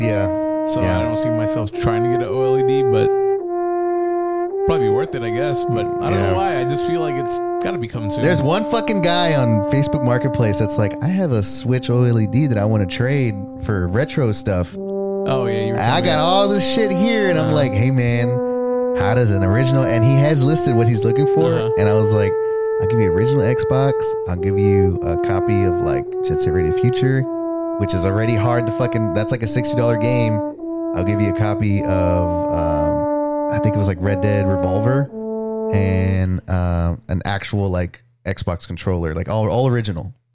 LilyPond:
\new Staff \with { instrumentName = "horn" } { \time 4/4 \tempo 4 = 53 dis'4. f'8 g'4 f'4 | g'8 f'2~ f'8 d'4~ | d'2 c'2~ | c'4 g4 c'2 |
b4 e'4 f'8 g'8 a'4~ | a'4. g'8 f'4 fis'4 | e'2 d'4 e'4 | d'2 cis'4 a4 | }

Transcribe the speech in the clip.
Yeah, So yeah. I don't see myself trying to get an OLED, but probably worth it, I guess. But I don't Yeah. know why. I just feel like it's got to be coming soon. There's one fucking guy on Facebook Marketplace that's like, I have a Switch OLED that I want to trade for retro stuff. oh yeah, you. Were I got that. all this shit here, and I'm Uh-huh. like, hey man, how does an original? And he has listed what he's looking for, Uh-huh. and I was like, I'll give you original Xbox. I'll give you a copy of like Jet Set Radio Future, which is already hard to fucking. That's like a sixty dollar game. I'll give you a copy of, um, I think it was like Red Dead Revolver, and um, an actual like Xbox controller, like all all original.